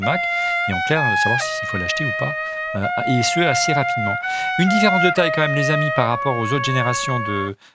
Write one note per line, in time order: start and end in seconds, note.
0.01 0.70 F5
0.70 0.94 F#5
0.94 1.39 G#5
1.39 2.80 D#5
2.82 4.22 F5
4.22 4.67 F#5
4.67 5.14 F5
5.15 6.09 D#5
6.10 7.49 C#5